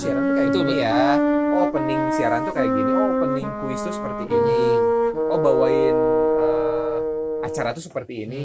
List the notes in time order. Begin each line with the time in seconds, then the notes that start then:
0.00 C#4
0.88 D4
1.72 D#4
2.55 C4
3.41 G#3
4.29 A#3
5.13 D#3